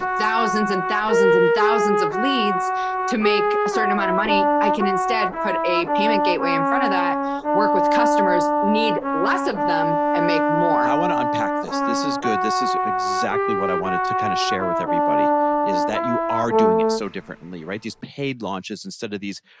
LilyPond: \new Staff \with { instrumentName = "trombone" } { \time 4/4 \tempo 4 = 113 fis'2 ais'4 gis'4 | fis'2 gis'4 fis'8 e'8 | d'4 fis'4 e'4 d'4 | cis'2 d'2~ |
d'4 cis'4 d'2~ | d'2 cis'4 fis'4~ | fis'4 g'4 fis'4. e'8 | d'2 e'4 a4 | }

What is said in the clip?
thousands and thousands and thousands of leads to make a certain amount of money. I can instead put a payment gateway in front of that, work with customers, need less of them, and make more. I want to unpack this. This is good. This is exactly what I wanted to kind of share with everybody is that you are doing it so differently, right? These paid launches instead of these